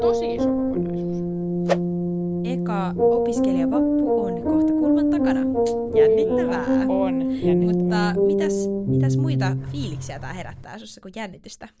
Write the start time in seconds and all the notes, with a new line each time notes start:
0.00 A#3
0.37 C4
0.74 F3
2.98 A#3
3.35 C4
3.71 D4
4.06 A#3
4.44 D#4
4.81 D4
5.18 C4
5.54 A#3
5.93 A3
6.29 B3
6.65 C4
7.42 F3
8.14 G3
8.86 C3